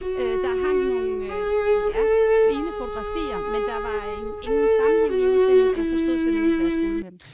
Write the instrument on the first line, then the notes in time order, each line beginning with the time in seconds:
viola
0.01 F#4
1.29 G#4
1.93 A4
2.53 G#4
4.45 A4
5.09 F#4
5.75 E4